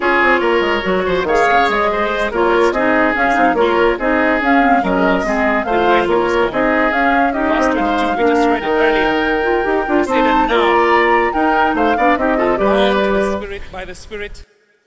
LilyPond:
<<
  \new Staff \with { instrumentName = "flute" } { \time 4/4 \tempo 4 = 143 cis''2. f''4 | dis''4. cis''4 dis''4 f''8~ | f''8 cis''4 dis''4 f''4 dis''8~ | dis''4. f''4 cis''4 dis''8~ |
dis''8 f''4 dis''4 f''4.~ | f''8 g''2.~ g''8 | a''4 ais''2 g''4 | f''4 dis''4 d''2 | }
  \new Staff \with { instrumentName = "oboe" } { \time 4/4 gis'4 ais'4. c''8 cis''4~ | cis''8 c''4 ais'4 gis'4.~ | gis'8 ais'4 gis'2 ais'8~ | ais'8 gis'4 c''4 ais'4 gis'8~ |
gis'4. g'4 c''4 ais'8~ | ais'1 | c''4 d''2 ais'4 | c''8 d''8 g'8 a'8 b'2 | }
  \new Staff \with { instrumentName = "clarinet" } { \time 4/4 f'2 fis'4 gis'4~ | gis'4. f'4 dis'4 cis'8 | dis'8 f'4 dis'4 cis'8 c'8 cis'8~ | cis'8 c'4 f'2 dis'8~ |
dis'8 cis'4 dis'2 d'8~ | d'8 dis'2 f'8 g'8 f'8 | dis'4 f'2 dis'4~ | dis'8 d'8 dis'8 f'8 g'2 | }
  \new Staff \with { instrumentName = "bassoon" } { \time 4/4 cis'8 c'8 ais8 gis8 fis8 f8 dis8 cis8 | gis4. ais4 c'4 cis'8 | c'8 ais4 c'4 cis'4 fis8~ | fis8 gis4 a4 ais4 c'8~ |
c'8 cis'4. c'8 gis4 ais8~ | ais8 dis2~ dis8 dis'8 d'8 | c'4 ais2 dis'4 | a8 b8 c'4 g2 | }
>>